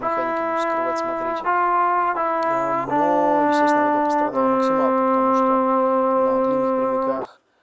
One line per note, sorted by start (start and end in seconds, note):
0.01 1.44 E4
1.44 2.15 F4
2.15 2.88 E4
2.89 4.32 D4
4.32 7.21 C4